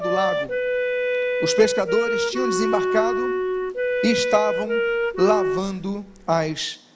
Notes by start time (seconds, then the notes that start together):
0.00 D5
0.48 B4
1.85 A#4
2.32 F#4
3.74 B4
4.66 A#4
5.13 F#4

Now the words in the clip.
do lago. Os pescadores tinham desembarcado e estavam lavando as